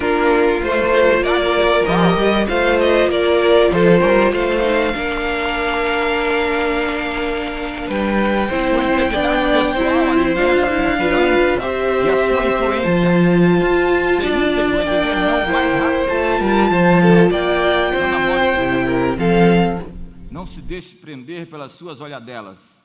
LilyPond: <<
  \new Staff \with { instrumentName = "violin" } { \time 4/4 \tempo 4 = 97 ais'4 c''4 d''4 dis''4 | f''8 dis''8 d''4 c''4 f''4~ | f''1~ | f''8. g''2.~ g''16~ |
g''8. f''2 e''4~ e''16~ | e''8. a''2.~ a''16 | g''2 a''2 | g''2. f''4 | }
  \new Staff \with { instrumentName = "violin" } { \time 4/4 f'2 ais'2 | c''4 ais'4 a'8 ais'8 c''4 | ais'1~ | ais'8. b'4 c''4 d''4 c''16~ |
c''4.~ c''16 b'4 c''4~ c''16~ | c''2. d''4~ | d''4 c''4. ais'8 c''8 a'8 | d''4 c''4. ais'8 a'4 | }
  \new Staff \with { instrumentName = "viola" } { \time 4/4 d'4 f'2 g'4 | f'2.~ f'8 dis'8 | d'1~ | d'4.~ d'16 e'4 d'4 e'16~ |
e'8. f'8 e'8 f'4 g'4~ g'16~ | g'8. f'2.~ f'16 | d'4 e'4 f'2~ | f'2 e'4 c'4 | }
  \new Staff \with { instrumentName = "cello" } { \time 4/4 ais4 a4 ais4 f8 g8 | a4 ais4 f8 g8 a4 | ais1~ | ais8. g4 c'4 b4 c'16~ |
c'8. d'2 c'4~ c'16~ | c'8. f4~ f16 f'4 d'4 | ais2 a8 g8 f4 | ais4 c'4 c4 f4 | }
>>